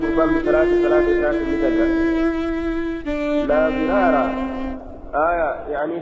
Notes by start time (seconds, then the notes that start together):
0.00 E4
0.44 F4
1.30 E4
3.04 D4
3.48 C4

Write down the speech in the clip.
قربان بصلاة صلاة إسات ندق لا غرار آية يعني